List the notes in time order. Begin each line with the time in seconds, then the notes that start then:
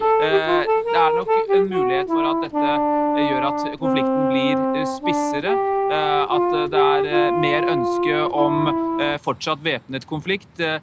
0.00 A4
0.29 G4
0.45 F4
0.64 A4
0.83 A#4
1.25 A4
1.45 G4
1.68 F#4
2.05 E4
2.50 D4
3.79 C4
5.00 D4
5.42 G4
6.27 F4
6.70 G4
7.07 F4
8.32 E4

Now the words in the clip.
det er nok en mulighet for at dette gjør at konflikten blir spissere. Eh, at det er eh, mer ønske om eh, fortsatt væpnet konflikt